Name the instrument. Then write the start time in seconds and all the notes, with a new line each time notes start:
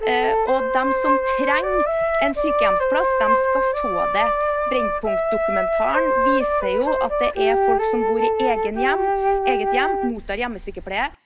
flute
0.00 A4
0.46 C5
1.62 D5
1.86 E5
2.35 D5
2.79 C5
3.73 D5
5.03 E5
5.93 C5
6.39 D5
6.60 B4
6.85 C5
7.09 D5
7.35 G4
7.78 A4
8.75 G4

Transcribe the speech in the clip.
Og de som trenger en sykehjemsplass, de skal få det. Brennpunkt-dokumentaren viser jo at det er folk som bor i egen hjem, eget hjem, mottar hjemmesykepleie,